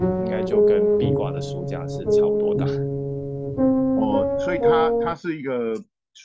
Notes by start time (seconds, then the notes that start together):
0.00 F#3
0.50 G#3
1.02 C#3
2.05 G#3
2.55 C#3
3.57 C4
4.11 C#4
4.61 A#3